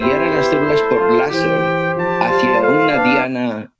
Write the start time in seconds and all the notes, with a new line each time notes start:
0.00 C4 E4 G4 C5
0.33 B3
0.65 A3 A4
0.96 F4
1.28 E3 G4 C5 G5
1.96 F3 A5
2.27 G3 F4
2.60 A3 F5
2.92 B3 D4 D5